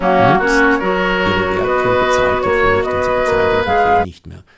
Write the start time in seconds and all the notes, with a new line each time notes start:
0.00 F#3 A#3 C#4 F#4
0.38 A#3 C#4 F#4 C#5
0.79 F#3 F#4 A#4
1.63 B3 B4 D#5
2.41 A#3 C#5
2.82 B3 B4 D#5
3.25 A#3
3.64 G#3 G#4 F5